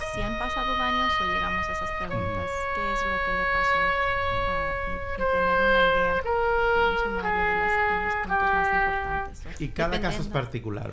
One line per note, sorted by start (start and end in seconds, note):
0.00 2.07 D#5
2.09 5.19 C#5
5.19 6.22 C5
6.24 7.23 A#4
7.23 8.26 G#4
8.28 9.32 G4